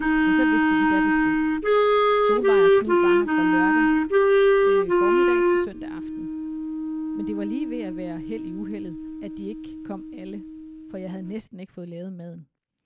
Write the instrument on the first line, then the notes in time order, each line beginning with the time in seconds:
clarinet
0.00 D#4
1.62 G#4
2.41 G4
2.86 F4
3.24 D#4
4.10 G4
4.86 F4
5.67 D#4